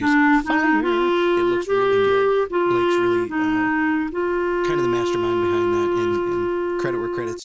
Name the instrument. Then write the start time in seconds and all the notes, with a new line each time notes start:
clarinet
0.00 D4
0.43 D#4
0.82 F4
1.66 G4
2.50 F4
3.27 D#4
4.11 F4